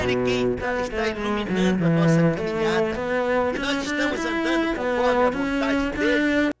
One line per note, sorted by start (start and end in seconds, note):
0.00 0.57 B2
0.60 0.90 B3
0.90 1.16 A3
1.16 1.46 G#3
1.49 1.78 F#3
1.78 2.37 E3
2.37 2.95 A3
2.95 3.54 B3
3.56 3.85 C#4
3.85 4.15 D4
4.16 4.75 E4
4.76 5.32 B3
5.32 5.92 C#4
5.95 6.52 D4